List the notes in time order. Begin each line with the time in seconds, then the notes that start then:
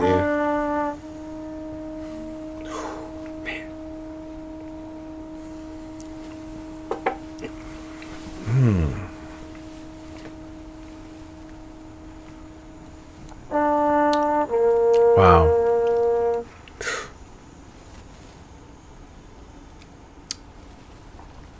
0.00 D4
0.95 D#4
13.51 D4
14.48 A#3